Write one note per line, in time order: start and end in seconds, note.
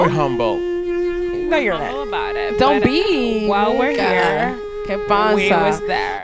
0.00 1.75 F4
1.75 3.51 G#4
3.53 4.40 A#4
4.40 6.17 G#4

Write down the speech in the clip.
We're humble. no, you're Humble not. about it. Don't but, be. uh, While we're nunca. here, ¿Qué pasa? we was there.